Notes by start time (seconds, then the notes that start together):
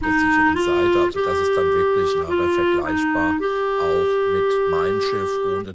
0.01 D#4
0.54 F4
1.13 G4
2.27 F4
2.83 D#4
3.39 G4